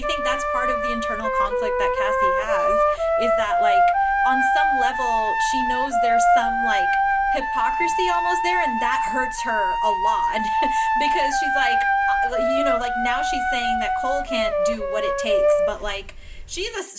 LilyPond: \new Staff \with { instrumentName = "flute" } { \time 4/4 \tempo 4 = 122 d''2~ d''8 c''8 b'4 | c''4 d''4 e''4 f''4 | g''2 a''2 | f''4 g''2 a''4~ |
a''2. ais''4~ | ais''4 a''2 g''4~ | g''4 e''4 fis''2~ | fis''4 e''8 d''8 cis''4 d''4 | }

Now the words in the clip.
think that's part of the internal conflict that Cassie has is that like on some level, she knows there's some like hypocrisy almost there and that hurts her a lot because she's like Uh, you know like now she's saying that Cole can't do what it takes but like she's a